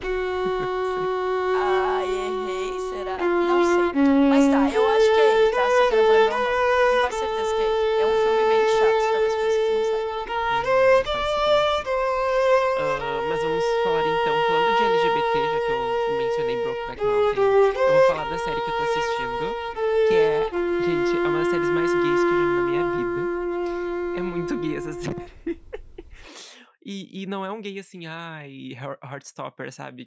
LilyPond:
\new Staff \with { instrumentName = "violin" } { \time 4/4 \tempo 4 = 76 fis'1 | f'4 cis'4 a'4 b'8 a'8 | b'4 a'2.~ | a'4 ais'8 c''8 d''4 c''4~ |
c''8 ais'2.~ ais'8~ | ais'4. gis'8 g'8 c''8 ais'4~ | ais'4 a'4 f'2~ | f'1 | }